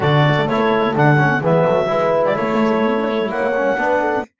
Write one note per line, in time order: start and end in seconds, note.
0.00 0.46 D3
0.00 0.46 F#4
0.00 1.40 A4
0.00 0.48 D5
0.46 0.94 A3
0.46 0.94 E4
0.46 0.95 C#5
0.94 1.41 D3
0.94 1.17 D4
0.94 1.43 F#5
1.17 1.40 C#4
1.40 1.64 E3
1.40 1.86 B3
1.40 1.64 G#4
1.40 2.25 E5
1.65 1.89 F#3
1.65 1.89 A4
1.86 2.37 G#3
1.86 3.51 E4
1.86 2.35 B4
2.25 2.36 D5
2.35 3.29 A3
2.35 3.29 A4
2.35 3.30 C#5
3.29 3.76 A#3
3.29 3.78 C#5
3.29 4.24 F#5
3.55 3.77 C#4
3.77 4.24 B3
3.77 4.24 D4
3.77 4.00 B4
4.00 4.23 A4